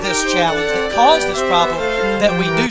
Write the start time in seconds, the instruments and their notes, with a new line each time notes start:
0.00 cello D#4, viola G4, violin A#4 G5
0.24 violin C5
0.45 cello D4, viola A4, violin D5 F#5
0.67 cello C4
0.91 cello B3, viola G4, violin G5
1.33 cello C4, violin C5 E5
1.57 cello B3
1.76 cello A3, viola A4, violin F5
2.01 cello G3
2.25 cello F3, viola G4, violin G5
2.45 cello E3, violin A#4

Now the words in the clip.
this challenge, that cause this problem that we do